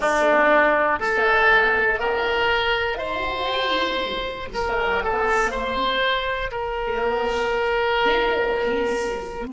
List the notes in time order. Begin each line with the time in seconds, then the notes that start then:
0.00 D4
0.99 A4
1.99 A#4
2.98 C5
4.53 A#4
5.03 A4
5.50 C5
6.51 A#4